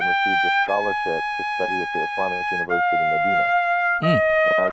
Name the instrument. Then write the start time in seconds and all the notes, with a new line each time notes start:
trumpet
0.00 G5
0.68 G#5
2.69 F5
4.02 D#5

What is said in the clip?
and received a scholarship to study at the Islamic University in Medina. Mm. And I